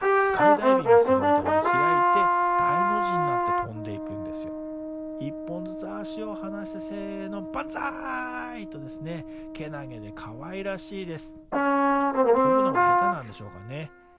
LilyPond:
\new Staff \with { instrumentName = "trombone" } { \time 4/4 \tempo 4 = 146 g'4 d'8 c'8 ais8 c'8 d'8 dis'8 | f'1~ | f'4 dis'2.~ | dis'1~ |
dis'1~ | dis'1~ | dis'1 | cis'4. c'16 ais16 c'4 f'4 | }